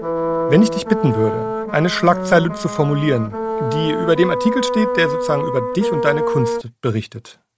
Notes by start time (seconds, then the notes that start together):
0.00 E3
0.84 A3
1.66 G#3
2.08 F#3
2.47 G#3
3.31 A3
4.13 B3
5.79 A#3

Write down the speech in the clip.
Wenn ich dich bitten würde, eine Schlagzeile zu formulieren, die über dem Artikel steht, der sozusagen über dich und deine Kunst berichtet,